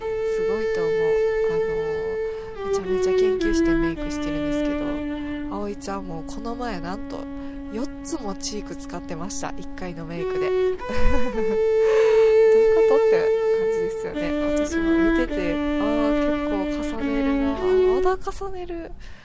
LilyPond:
\new Staff \with { instrumentName = "viola" } { \time 4/4 \tempo 4 = 106 a'1~ | a'8 g'8 fis'4 e'4 d'4~ | d'2 cis'2~ | cis'1~ |
cis'2 fis'4 b'4 | a'1~ | a'4 d'4 e'4 d'4~ | d'2 cis'4 fis'4 | }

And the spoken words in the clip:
すごいと思う。あのめちゃめちゃ研究してメイクしてるんですけど葵ちゃんもこの前なんと 4つもチーク使ってました。1回のメイクで。どういうことって感じですよね。私も見ててああ結構重ねるなあまだ重ねる。